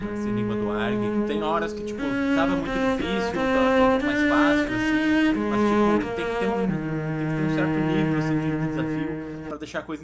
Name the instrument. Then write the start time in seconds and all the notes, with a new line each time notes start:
cello
0.00 G#3
1.98 C#4
2.65 C4
3.01 A#3
3.34 C4
4.00 D4
4.67 D#4
5.34 G#3
6.01 A#3
6.68 D#3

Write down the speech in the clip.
nesse enigma do ARG? Tem horas que, tipo, tava muito difícil, tem horas que tava um pouco mais fácil, assim, mas tipo, tem que ter um, um- tem que ter um certo nível, assim, de, de desafio pra deixar a coisa